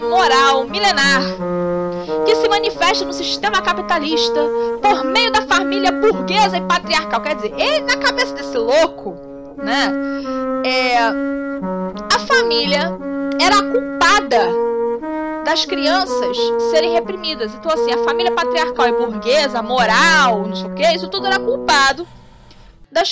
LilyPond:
\new Staff \with { instrumentName = "bassoon" } { \time 4/4 \tempo 4 = 88 ais4 gis8 fis8 f4 dis4 | cis4 gis4 ais4 c'4 | cis'4 fis4 gis4 cis4~ | cis2 cis'4 c'4 |
cis'4 fis8 gis8 ais8 fis8 cis'4~ | cis'4 ais4 dis'4 cis'8 b8 | ais4 gis4 ais4 b8 ais8 | gis4 fis2 b,4 | }